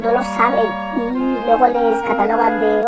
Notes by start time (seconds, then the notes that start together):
0.00 G3 A#3 C#5 A#5
1.12 G#3 F4 C5 G#5
1.44 D#4
1.71 A#3 C#4 A#4 G5
2.02 C4 F5
2.26 B3 D4 G#4